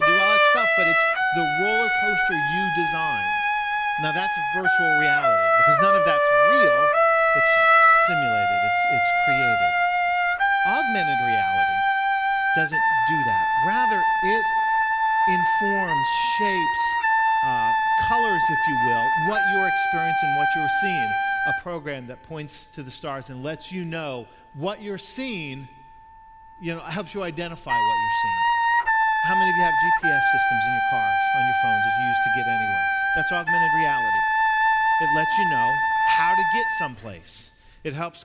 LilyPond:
\new Staff \with { instrumentName = "trumpet" } { \time 4/4 \tempo 4 = 52 d''8 e''8 fis''4 gis''2 | fis''8 e''8 d''4 e''4 f''4~ | f''4 g''2 a''4~ | a''4.~ a''16 ais''4 a''4~ a''16~ |
a''8. g''2 a''4~ a''16~ | a''1 | ais''4 a''4 g''2~ | g''4 a''2. | }